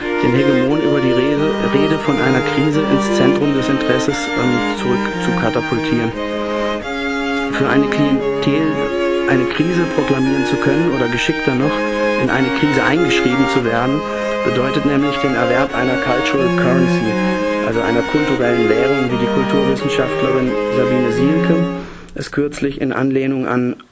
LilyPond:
<<
  \new Staff \with { instrumentName = "violin" } { \time 4/4 \tempo 4 = 88 ais'8 c''8 d''4 dis''4 f''4 | d''4 dis''4 f''4 g''4~ | g''4 dis''4 f''4 dis''4 | cis''2 gis''2 |
g''4 gis''4 fis''4 f''4 | dis''2 f''4 fis''4 | gis''2 fis''4 f''4 | dis''4 cis''4 c''4 cis''4 | }
  \new Staff \with { instrumentName = "violin" } { \time 4/4 f'4 ais'2.~ | ais'4. a'8 ais'2~ | ais'4 c''4 gis'2~ | gis'2. ais'4~ |
ais'4 c''4 ais'4 gis'8 ais'8 | c''2 cis''8 c''8 cis''4~ | cis''4 c''4 ais'4 gis'4 | ais'4 gis'8 g'8 gis'2 | }
  \new Staff \with { instrumentName = "viola" } { \time 4/4 d'8 dis'8 f'4 g'4 gis'4 | g'8 f'8 dis'4 d'4 dis'4~ | dis'2 cis'4. c'8 | gis4 f'4 dis'4 f'4 |
dis'2 cis'8 dis'8 f'8 g'8 | gis'2. cis'8 dis'8 | f'4 dis'4 cis'8 dis'8 f'8 cis'8 | ais4 dis'2 cis'4 | }
  \new Staff \with { instrumentName = "cello" } { \time 4/4 ais2 g4 d4 | g4 c'4 ais8 gis8 g8 f8 | dis4 gis4 cis'4 gis4 | cis4 cis'4 c'4 d'4 |
dis'4 gis4 ais8 c'8 cis'4 | gis2 cis'4 ais4 | f4 fis8 gis8 ais8 c'8 cis'4 | g4 dis4 gis4 f4 | }
>>